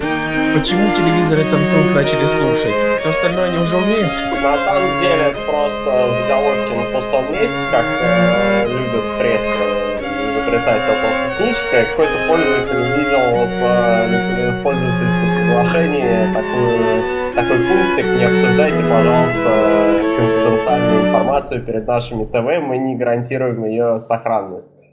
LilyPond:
<<
  \new Staff \with { instrumentName = "violin" } { \time 4/4 \tempo 4 = 90 g''4 f''4 dis''2~ | dis''2 f''2 | dis''2. f''4~ | f''4 dis''2 f''4~ |
f''4 fis''4 gis''8 fis''8 f''4 | fis''2 gis''2 | a''2 gis''4 fis''4 | e''2 cis''4 d''4 | }
  \new Staff \with { instrumentName = "violin" } { \time 4/4 dis'4 f'4 cis''4 ais'4 | c''8 cis''8 dis''4. cis''16 c''16 cis''4 | c''2. cis''4~ | cis''4 c''2 cis''4~ |
cis''2 dis''4 cis''4~ | cis''1~ | cis''2~ cis''8 b'8 a'4 | gis'4 b'4 a'2 | }
  \new Staff \with { instrumentName = "viola" } { \time 4/4 ais8 c'8 d'4 dis'8 f'8 fis'4 | gis'1~ | gis'1~ | gis'1~ |
gis'4 ais'4 gis'2 | ais'2 gis'2~ | gis'8 fis'4. f'4 fis'4 | b4 e'2 d'4 | }
  \new Staff \with { instrumentName = "cello" } { \time 4/4 dis4 ais8 gis8 fis4 dis4 | gis8 ais8 c'8 gis8 cis'4 cis4 | gis2. cis8 dis8 | f8 g8 gis2 cis'4 |
c'4 ais4 c'4 cis'4 | fis2 f2 | fis8 gis8 a8 b8 cis'4 fis4 | e4 gis4 a4 fis4 | }
>>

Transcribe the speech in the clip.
Почему телевизоры Samsung начали слушать? Все остальное они уже умеют. На самом деле это просто заголовки на пустом месте, как э, любят пресса изобретать около техническое. Какой-то пользователь увидел в, э, в пользовательском соглашении такую, такой пунктик «Не обсуждайте, пожалуйста, конфиденциальную информацию перед нашими ТВ, мы не гарантируем ее сохранность».